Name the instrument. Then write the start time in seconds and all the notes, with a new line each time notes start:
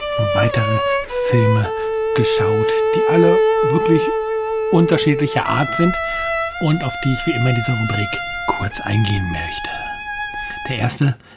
violin
0.00 D5
0.50 C#5
1.09 B4
1.62 A4
5.44 E5
6.51 F5
8.70 G#5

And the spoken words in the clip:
weitere Filme geschaut, die alle wirklich unterschiedlicher Art sind und auf die ich wie immer in dieser Rubrik kurz eingehen möchte. Der erste